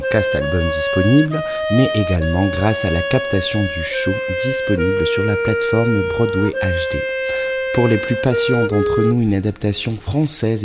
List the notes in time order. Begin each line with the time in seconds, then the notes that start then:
0.00 C5
0.40 C#5
1.30 D#5
2.19 C#5
3.91 C5
4.77 A#4
6.53 C5
8.28 A#4
8.70 G#4